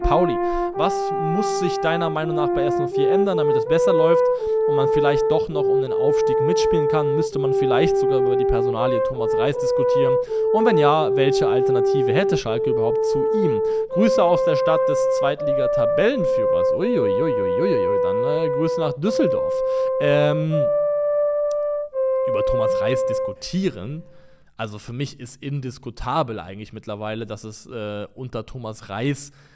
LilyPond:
\new Staff \with { instrumentName = "horn" } { \time 4/4 \tempo 4 = 82 f'4 g'2 f'4 | g'8 a'8 b'4 a'4. g'8 | a'2 g'2 | c''8 a'8 b'4 a'4 g'4~ |
g'4 a'2 c''4~ | c''4 d''4 c''4 b'4~ | b'2 c''2 | d''2 c''2 | }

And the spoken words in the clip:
Pauli. Was muss sich deiner Meinung nach bei S04 ändern, damit es besser läuft und man vielleicht doch noch um den Aufstieg mitspielen kann? Müsste man vielleicht sogar über die Personalie Thomas Reis diskutieren? Und wenn ja, welche Alternative hätte Schalke überhaupt zu ihm? Grüße aus der Stadt des Zweitliga-Tabellenführers. Uiuiuiuiui, dann äh, Grüße nach Düsseldorf. Ähm, über Thomas Reis diskutieren. Also für mich ist indiskutabel eigentlich mittlerweile, dass es äh, unter Thomas Reis